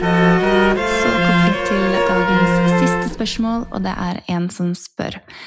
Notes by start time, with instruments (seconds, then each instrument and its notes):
0.00 cello F3 F#4, oboe A4, violin D#5
0.41 cello G3, oboe A#4
0.75 cello A3 F4, oboe C5, violin F5
1.16 cello F3
1.51 cello A#3, violin C#5
1.92 oboe A#4
2.31 cello F3, violin C5
2.70 oboe A4